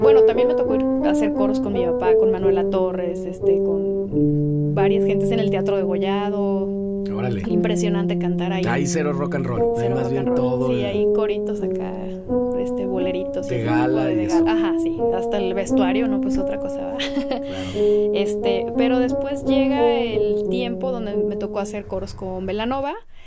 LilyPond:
\new Staff \with { instrumentName = "tuba" } { \time 4/4 \tempo 4 = 88 a8 b8 c'8 d'8 c'8 b8 a8 g8 | fis4 g4 d4 g4~ | g2. f4~ | f2 ais4 b4 |
gis4 fis4 b4 cis'4 | dis'4 e'4 ais4 c'4 | cis'2 gis4 ais8 c'8 | cis'8 c'8 ais8 gis8 fis4 gis4 | }